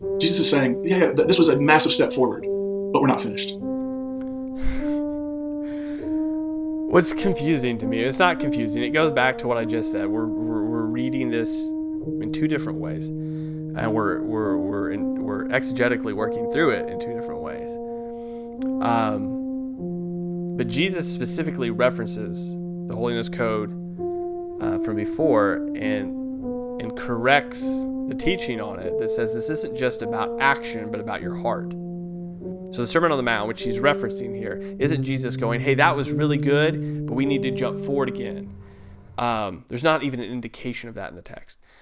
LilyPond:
\new Staff \with { instrumentName = "tuba" } { \time 4/4 \tempo 4 = 50 g4 b4 g4 c'4 | d'4 dis'4 ais8 c'8 d'8 ais8 | dis'2 dis4. dis'8 | d'8 c'4 ais2 c'8~ |
c'8 f2.~ f8 | f'8 e'8 d'8 c'8 b4 c'8 ais8 | a4 ais4 f4 fis4 | g4 c4 d4 g4 | }